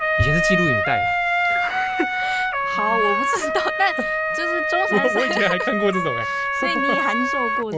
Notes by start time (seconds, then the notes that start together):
0.00 D#5
0.84 F5
1.69 F#5
2.52 C#5
3.40 D#5
5.92 C#5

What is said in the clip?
以前是记录影带啦。好，我不知道，但就是钟闪闪，我以前还看过这种哎、欸，所以你也函授过是是？